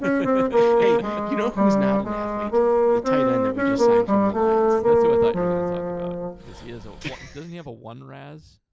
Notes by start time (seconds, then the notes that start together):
0.00 C#4
0.24 C4
0.51 A#3
1.01 G#3
1.56 G3
2.03 G#3
2.51 A#3
3.03 C4
3.56 C#4
3.77 A#3
4.07 G3
4.33 A3
4.82 A#3
5.33 F3